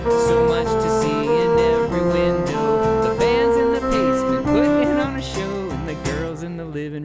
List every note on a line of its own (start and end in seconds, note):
0.04 0.63 A#3
0.63 1.25 A3
1.25 1.88 A#3
1.89 2.51 F3
2.51 3.15 A3
3.16 3.79 A#3
3.79 4.42 C4
4.44 5.07 D4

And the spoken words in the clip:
So much to see in every window. The bands in the basement putting on a show, and the girls in the living